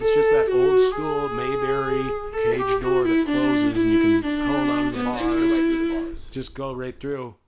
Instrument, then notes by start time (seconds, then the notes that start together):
viola
0.00 A4
0.47 F#4
0.91 G#4
2.33 A4
2.58 G4
2.82 F#4
3.05 E4
3.26 D4
3.75 E4
4.22 D4
4.94 B3
5.19 E4